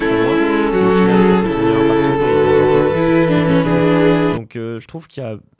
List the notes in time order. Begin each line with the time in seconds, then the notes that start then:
0.00 A3 C#4 E4 A4
0.38 G#3
0.72 F#3 F#4
1.09 G#4
1.44 C#3 E4 A4
2.19 D3 F#4 B4
2.92 E3 E4
3.28 D4
3.45 C#4
3.63 D4 G#4